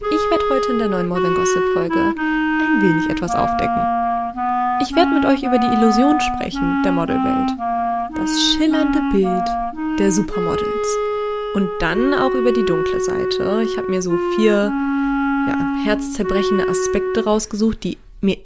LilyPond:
\new Staff \with { instrumentName = "clarinet" } { \time 4/4 \tempo 4 = 111 gis'2 fis'4. e'8 | dis'2 ais2 | b4 cis'4 b2 | cis'4 c'4 ais4 dis'4 |
cis'4 ais4 dis'4 gis'4~ | gis'2 fis'2~ | fis'2 f'4 cis'4~ | cis'2 fis'2 | }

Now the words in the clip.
ich werde heute in der neuen More Than Gossip Folge ein wenig etwas aufdecken. Ich werde mit euch über die Illusion sprechen der Modelwelt, das schillernde Bild der Supermodels und dann auch über die dunkle Seite. Ich habe mir so vier ja, herzzerbrechende Aspekte rausgesucht, die mir